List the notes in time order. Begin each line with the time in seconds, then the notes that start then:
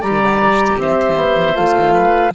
0.00 G3 G4 D5 A#5
0.77 C4 C5 E5
1.15 B3
1.54 A3 F4 F5
1.93 B4